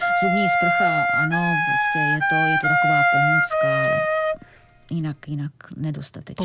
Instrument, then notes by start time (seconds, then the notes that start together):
trumpet
0.00 F5
1.30 G#5
2.19 G5
2.62 F5
3.50 D#5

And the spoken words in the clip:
zubní sprcha, ano, prostě je to, je to taková pomůcka, ale jinak, jinak nedostatečná.